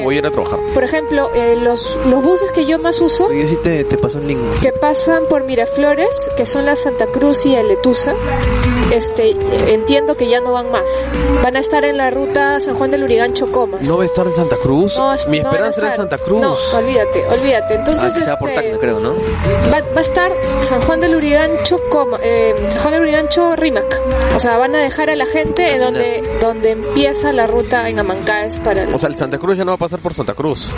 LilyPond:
\new Staff \with { instrumentName = "horn" } { \time 4/4 \tempo 4 = 65 gis'4 ais'4 c''4 ais'4 | gis'8 ais'8 c''4 cis''4 b'4~ | b'4. a'8 g'8 a'8 b'8 c''8 | b'8 a'8 g'2 b'4 |
d''4. c''4. e''4 | a'4 d''8 c''4. d''8 b'8 | c''8 d''4 c''4 b'8 a'4~ | a'4 gis'4 e'2 | }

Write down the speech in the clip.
voy a ir a trabajar. Por ejemplo, eh, los, los buses que yo más uso, Oye, sí te, te pasó un link. que pasan por Miraflores, que son la Santa Cruz y el Letusa, este, entiendo que ya no van más. Van a estar en la ruta San Juan del Urigancho Comas. ¿No va a estar en Santa Cruz? No, Mi no esperanza era en. Santa Cruz. No, olvídate, olvídate. Ah, Entonces, por este, Tacna, creo, ¿no? va, va a estar San Juan del Urigancho, coma, eh, San Juan del Urigancho, Rimac. O sea, van a dejar a la gente en donde, donde empieza la ruta en Amancaes para el... O sea, el Santa Cruz ya no va a pasar por Santa Cruz.